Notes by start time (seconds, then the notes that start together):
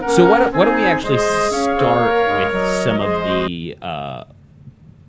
0.00 A#3 C#4 A#4 F#5
0.51 C4 D#4 G#4 G#5
1.03 G#3 G#4 C5 D#5
1.50 C#4 C#5 F5
1.77 C4
1.98 A#3 A#4
2.28 G#3
2.51 F#3 D#5
3.00 G#3 G#4 C5
3.25 F#4